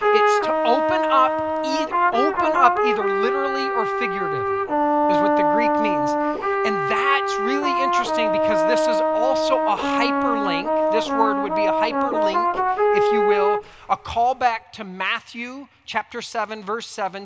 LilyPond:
\new Staff \with { instrumentName = "trombone" } { \time 4/4 \tempo 4 = 141 gis'4 dis'2.~ | dis'8 f'8 g'8 f'16 dis'16 f'8 gis'8 g'4~ | g'2. d'4~ | d'2. g'4~ |
g'2 f'4 dis'4~ | dis'2. cis'4~ | cis'4 dis'4 cis'4 dis'4 | cis'8 dis'8 f'8 fis'8 gis'2 | }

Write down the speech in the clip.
It's to open up, open up either literally or figuratively, is what the Greek means. And that's really interesting because this is also a hyperlink. This word would be a hyperlink, if you will, a callback to Matthew chapter 7, verse 7.